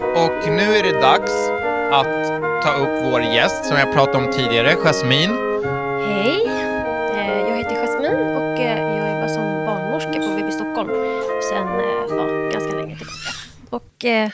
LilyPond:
<<
  \new Staff \with { instrumentName = "trumpet" } { \time 4/4 \tempo 4 = 149 b'2 dis''4 f''4~ | f''4 g''4 f''4 g''4~ | g''4 gis''4 f''2 | dis''2 f''2 |
gis''4 g''4 f''2 | g''1~ | g''2. f''4 | dis''4 d''4 dis''2 | }
  \new Staff \with { instrumentName = "horn" } { \time 4/4 fis'4 gis'4 ais'4 b'4 | ais'1~ | ais'4 gis'2 ais'4~ | ais'4 gis'2.~ |
gis'4 ais'4 c''4 ais'4~ | ais'1~ | ais'2. c''4~ | c''4 ais'2. | }
  \new Staff \with { instrumentName = "trombone" } { \time 4/4 dis'1 | d'4 dis'4 f'4 dis'4~ | dis'2 cis'2~ | cis'4 c'4 cis'2 |
dis'2. d'4 | dis'1~ | dis'2. c'4 | f'2 g'2 | }
  \new Staff \with { instrumentName = "tuba" } { \time 4/4 b4 gis4 g4 gis4 | ais4 dis4 ais4 dis'4 | cis'4 c'4 cis'8 c'8 ais8 gis8 | fis4 gis4 cis2 |
c'4 ais4 gis4 ais4 | dis1~ | dis4 dis'2 a4~ | a4 ais4 dis2 | }
>>